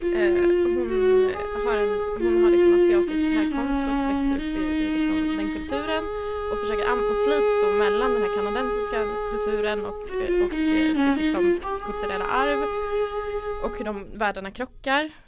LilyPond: \new Staff \with { instrumentName = "viola" } { \time 4/4 \tempo 4 = 137 f'2 fis'4 gis'4~ | gis'4 f'2 dis'4 | cis'2 dis'2~ | dis'4 gis'2.~ |
gis'1~ | gis'2. fis'8 f'8 | dis'4 cis'8 dis'8 f'8 g'8 gis'4~ | gis'1 | }